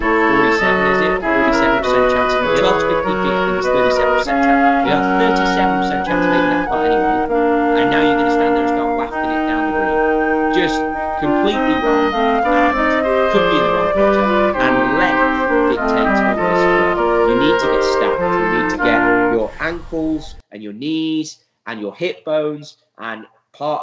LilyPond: <<
  \new Staff \with { instrumentName = "flute" } { \time 4/4 \tempo 4 = 99 cis''4 dis''4 e''4 dis''4 | cis''2 dis''4 f''4 | fis''2 gis''4 fis''4 | f''2. g''4~ |
g''1 | f''4 dis''4 d''2 | c''2 dis''2 | d''8 c''2~ c''8 ais'4 | }
  \new Staff \with { instrumentName = "oboe" } { \time 4/4 a'2 gis'8 ais'8 b'4~ | b'4 ais'4 b'8 ais'8 gis'4 | ais'2 b'4 ais'4~ | ais'1~ |
ais'2. dis''4~ | dis''8 d''4 c''4. b'4 | g'2 f'8 g'8 a'4 | ais'2 a'4 f'4 | }
  \new Staff \with { instrumentName = "clarinet" } { \time 4/4 e'4 fis'4 e'4 fis'4 | gis'4 fis'2 cis'4~ | cis'2 d'4 dis'4 | d'2. dis'4~ |
dis'2~ dis'8 f'8 dis'8 d'8 | c'8 d'8 dis'8 g'8 gis'4 g'8 f'8 | dis'4. d'8 c'4 f'4~ | f'4 g'4 f'8 dis'8 d'4 | }
  \new Staff \with { instrumentName = "bassoon" } { \time 4/4 a4 fis4 cis4 b,4 | e4 fis4 b4 cis'4 | fis2 f4 dis4 | ais2. dis'4 |
dis2 dis'8 d'8 c'8 ais8 | a8 b8 c'4 f4 g4 | c4 c'8 ais8 a8 g8 f4 | ais4 dis4 f4 ais,4 | }
>>